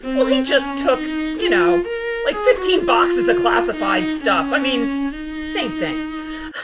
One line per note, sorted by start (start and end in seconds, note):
0.03 0.45 C4
0.45 0.92 C#4
0.92 1.38 D#4
1.40 1.85 F4
1.85 2.31 A#4
2.31 2.55 G#4
2.57 2.78 F#4
2.78 3.71 F4
3.72 4.19 D#4
4.20 5.12 C#4
5.12 6.51 D#4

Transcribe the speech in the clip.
Well, he just took, you know, like 15 boxes of classified stuff. I mean, same thing.